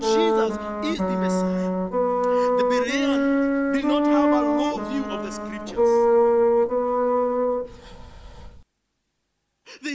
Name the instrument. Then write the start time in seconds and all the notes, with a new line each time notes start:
bassoon
0.00 A3
0.47 G#3
0.97 F#3
1.90 B3
2.86 C#4
3.81 D4
4.74 G#3
5.75 A#3
6.67 B3